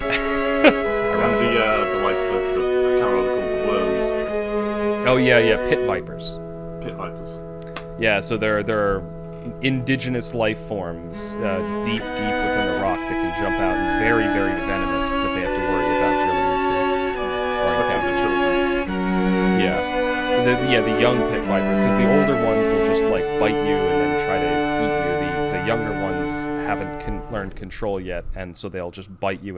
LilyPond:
<<
  \new Staff \with { instrumentName = "violin" } { \time 4/4 \tempo 4 = 70 e''2. dis''4~ | dis''2. e''4~ | e''1~ | e''2 fis''4 gis''4~ |
gis''2 a''2 | gis''2 fis''2~ | fis''4 e''2 fis''4~ | fis''1 | }
  \new Staff \with { instrumentName = "violin" } { \time 4/4 cis''4 b'4 cis''4 b'4~ | b'1~ | b'1~ | b'1~ |
b'4 cis''4 b'4 cis''4 | d''4 cis''4 ais'4 b'4 | fis'4 b'4 a'2~ | a'1 | }
  \new Staff \with { instrumentName = "viola" } { \time 4/4 gis'2 fis'2~ | fis'4 gis'4 a'8 fis'8 gis'4~ | gis'1~ | gis'2 dis'4 e'4~ |
e'2 fis'2~ | fis'4 f'4 cis'4 d'4~ | d'2 cis'4 d'4~ | d'1 | }
  \new Staff \with { instrumentName = "cello" } { \time 4/4 cis'4 gis4 ais4 b4 | a4 gis4 b4 e4~ | e1~ | e4 gis4 b4 e'4 |
d'4 cis'4 d'4 cis'4 | b4 cis'4 fis4 b4 | a4 g4 a4 d4~ | d1 | }
>>